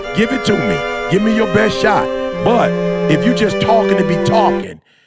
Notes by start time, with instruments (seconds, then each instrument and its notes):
0.00 cello B3, viola G#4, violin D5 F5
1.15 cello C4, violin C5 D#5
1.21 viola G4
1.74 violin D5
2.32 cello F3, viola G#4
3.49 cello G3, viola G4, violin B4
4.05 viola F4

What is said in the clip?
Give it to me. Give me your best shot. But if you just talking to be talking,